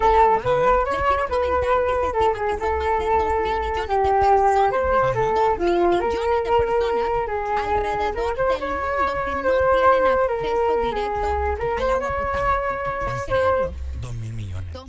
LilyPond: \new Staff \with { instrumentName = "flute" } { \time 4/4 \tempo 4 = 140 a'4 b'4 cis''4 b'4~ | b'4 a'8 gis'8 a'2~ | a'4 g'2 c''4 | a'4 f'4 ais'2~ |
ais'4 gis'2 ais'8 c''8 | cis''2 c''2 | ais'4. gis'4. ais'8 c''8 | cis''2. c''4 | }